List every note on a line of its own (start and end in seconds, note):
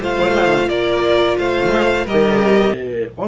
0.00 0.68 A3
0.00 2.06 F4
0.00 0.68 C5
0.00 0.68 F5
0.68 1.37 A#3
0.68 1.38 A#4
0.68 1.37 D5
1.38 2.05 A3
1.38 2.05 C5
1.38 2.06 F5
2.05 2.74 G3
2.05 2.74 G4
2.05 2.73 A#4
2.05 2.74 D#5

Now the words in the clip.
pues nada, más, 11 eh,